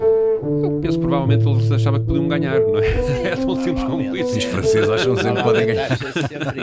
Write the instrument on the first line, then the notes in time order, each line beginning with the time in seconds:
tuba
0.00 A3
0.42 D3
0.82 E3
1.24 A2
2.07 E3
2.50 A3
2.94 B3
3.35 C4
4.17 B3
4.62 A3
5.01 G3
5.42 A3